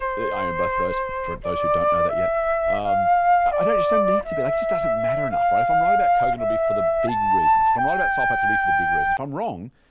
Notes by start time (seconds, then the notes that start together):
0.00 C5
1.43 D5
2.09 E5
2.83 F5
3.51 D5
4.24 E5
5.29 F5
6.37 E5
7.07 A5
7.77 G5